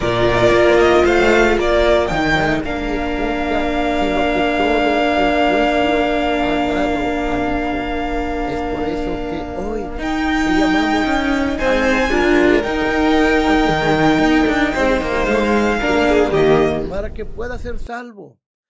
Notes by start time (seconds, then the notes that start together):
0.00 A#2 F4 A#4 D5
0.50 A#3
0.79 D#5
1.04 A3 C5 F5
1.56 A#3 A#4 D5
2.07 D#3 D#4 G5
2.64 A#3 D4 F5
9.97 D#4 G5
11.05 C#4
11.57 C4 C5 G#5
12.09 D4 F4 A#4
12.62 D#4 G5
13.68 D#3
14.18 D#4
14.47 D4
14.73 C4 C5
15.01 A#3
15.24 G#3 F5
15.79 A#3 D4 A#4
16.08 G#4
16.31 D#3 A#3 G4 D#5